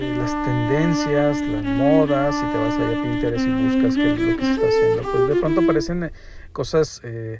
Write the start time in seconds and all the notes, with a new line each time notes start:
0.00 D4
1.63 C#4
2.07 D4
3.33 C4
3.96 D4
4.17 E4
4.39 C4
4.57 A4
5.03 G4
5.32 F4
5.46 E4